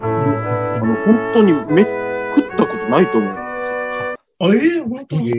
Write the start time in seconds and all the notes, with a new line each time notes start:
0.00 A2 A3 C#4 E4
0.41 B3 D4
0.81 A3 C#4 E4 A4
1.65 G#3 B3 B4
2.48 F#3 F#4 A4 C#5
3.34 B3 B4 D5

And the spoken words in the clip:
あの、本当にめ、食ったことないと思う、おせち。あえー、本当に？